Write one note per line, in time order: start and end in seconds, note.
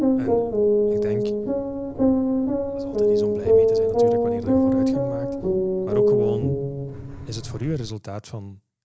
0.00 0.25 C4
0.27 0.51 A#3
0.51 1.46 G#3
1.46 1.95 C#4
1.98 2.47 C4
2.47 2.93 C#4
2.93 3.42 G#3
3.45 3.93 A3
3.93 4.43 A#3
4.46 4.93 C4
4.93 5.42 C#4
5.43 5.90 F#3
5.90 6.39 G#3
6.41 6.91 C#3